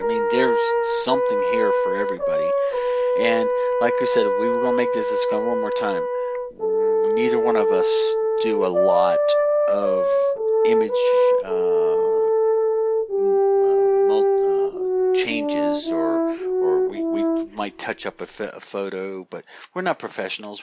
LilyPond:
\new Staff \with { instrumentName = "horn" } { \time 4/4 \tempo 4 = 110 ais'2 b'2 | cis''4 b'2.~ | b'1 | a'1 |
d''2 cis''4 a'4 | b'4 a'2. | g'2. fis'4 | d'4 e'4 fis'4 e'4 | }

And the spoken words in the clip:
I mean, there's something here for everybody. And like we said, we were going to make this, going one more time. Neither one of us do a lot of image uh, uh, uh, changes or or we, we might touch up a, a photo, but we're not professionals.